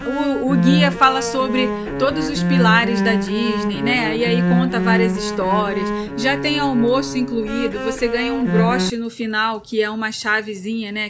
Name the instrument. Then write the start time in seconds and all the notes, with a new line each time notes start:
cello
0.00 C#4
0.48 F3
0.92 A#3
1.38 G#3
1.89 C#3
2.10 D#3
2.34 F3
2.80 G3
3.27 G#3
3.74 C#3
3.96 D#3
4.25 F3
4.68 F#3
5.15 G#3
5.44 F#3
5.64 G#3
6.07 C#3
7.47 C#4
7.74 C4
7.98 A#3
8.45 F3
8.68 F#3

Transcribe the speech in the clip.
O, o guia fala sobre todos os pilares da Disney, né? E aí conta várias histórias. Já tem almoço incluído. Você ganha um broche no final que é uma chavezinha, né?